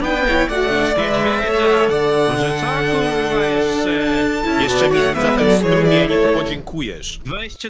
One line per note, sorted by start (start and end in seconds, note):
0.00 0.47 B3
0.00 0.27 D4
0.00 0.24 B4
0.00 0.48 G5
0.27 0.51 E4
0.27 0.48 C#5
0.48 0.96 A3
0.48 0.70 F#4
0.48 1.41 D5
0.48 0.95 F#5
0.70 0.93 D4
0.97 1.43 G#3
0.97 1.40 B4
0.97 1.88 E5
1.40 1.89 A3
1.40 2.33 A4
1.40 1.90 C#5
1.88 3.73 D3
1.88 2.36 D5
1.88 3.97 F#5
2.34 4.43 D4
2.34 4.69 A4
3.73 4.42 D4
4.00 4.91 A5
4.43 4.67 C#4
4.43 4.65 E4
4.65 4.91 B3
4.65 5.12 F#4
4.65 4.92 D5
4.91 5.16 A3
4.91 5.15 C#5
4.91 5.14 F#5
5.13 5.40 G#3
5.13 5.60 B3
5.13 5.38 B4
5.13 5.37 E5
5.37 5.63 F#3
5.37 5.60 A4
5.37 5.60 D5
5.60 6.07 E3
5.60 6.56 E4
5.60 6.06 G#4
5.60 5.84 C#5
5.84 6.07 D5
6.07 6.54 A3
6.07 6.54 A4
6.07 6.54 C#5